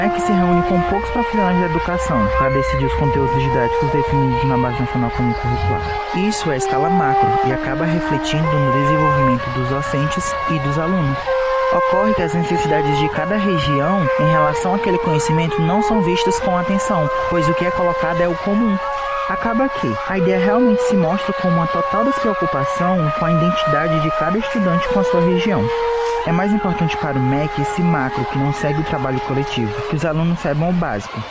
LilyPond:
\new Staff \with { instrumentName = "flute" } { \time 4/4 \tempo 4 = 64 f'4 ais'4 c''4 ais'4~ | ais'4 gis'2 g'4 | dis'4 c''4 cis''2 | c''4 gis'4 cis''4 c''8 ais'8~ |
ais'8 gis'8 ais'8 c''2 cis''8~ | cis''4. b'4 cis''4.~ | cis''8 dis''4. cis''8 b'8 ais'4 | gis'1 | }